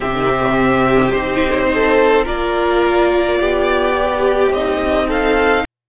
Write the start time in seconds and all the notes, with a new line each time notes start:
0.00 C3 C4 G4 E5
1.11 C4 D#4 C5
1.74 A4
2.25 A#3 F4 A#4 D5
3.39 B3 G4
3.97 G4
4.51 C4 D#4 D#5
5.07 A4 F5